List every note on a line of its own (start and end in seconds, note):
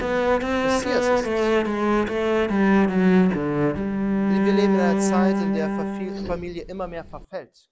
0.00 0.41 B3
0.41 0.83 C4
0.83 1.23 B3
1.23 1.65 A3
1.65 2.07 G#3
2.08 2.49 A3
2.49 2.88 G3
2.88 3.30 F#3
3.34 3.74 D3
3.74 6.24 G3